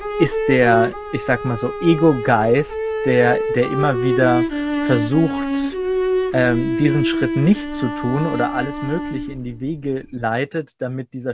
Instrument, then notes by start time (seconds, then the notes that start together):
viola
0.00 G#4
0.30 A4
0.60 F#4
0.91 G#4
2.69 A4
3.61 G4
3.91 F#4
4.21 E4
4.49 D4
5.11 C#4
5.72 F#4
6.32 E4
7.54 D4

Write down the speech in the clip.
ist der, ich sag mal so, Ego-Geist, der, der immer wieder versucht, ähm, diesen Schritt nicht zu tun oder alles Mögliche in die Wege leitet, damit dieser